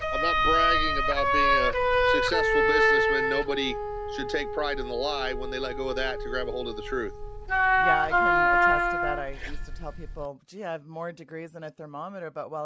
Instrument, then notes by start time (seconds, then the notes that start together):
oboe
0.00 D#5
1.15 C#5
1.73 B4
2.31 A4
3.45 G#4
7.48 F#4
8.10 F4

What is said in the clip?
I'm not bragging about being a successful businessman. Nobody should take pride in the lie when they let go of that to grab a hold of the truth. Yeah, I can attest to that. I used to tell people, gee, I have more degrees than a thermometer, but while